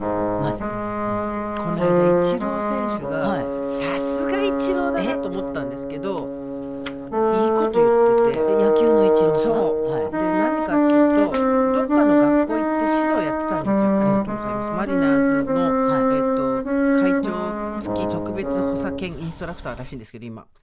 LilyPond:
\new Staff \with { instrumentName = "bassoon" } { \time 4/4 \tempo 4 = 101 gis,4 gis2 f4 | gis4 cis2.~ | cis1 | a4 ais4 dis2~ |
dis4 dis'4 d'4 c'4 | d'4 dis'2 g4 | gis4 cis'4 c'2 | cis'4 gis4 gis,4 cis4 | }